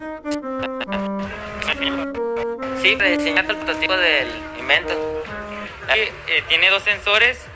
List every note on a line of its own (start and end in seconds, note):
0.00 0.20 D#4
0.24 0.41 D4
0.41 0.84 C4
0.86 1.29 G3
1.30 1.72 G#3
1.73 2.14 C#4
2.14 2.57 A#3
2.57 2.99 C4
3.02 3.42 D4
3.42 4.81 D#4
4.82 5.24 D#3
5.26 5.67 G#3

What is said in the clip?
sí, para diseñar el prototipo del invento. Eh, tiene dos sensores,